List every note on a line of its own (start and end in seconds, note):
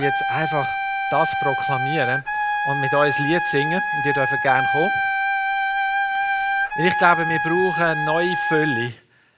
0.00 2.22 G5
2.25 4.46 G#5
4.46 6.68 G5
6.69 8.89 G#5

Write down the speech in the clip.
jetzt einfach das proklamieren und mit euch ein Lied singen. Und ihr dürft gerne kommen. Weil ich glaube, wir brauchen eine neue Fülle.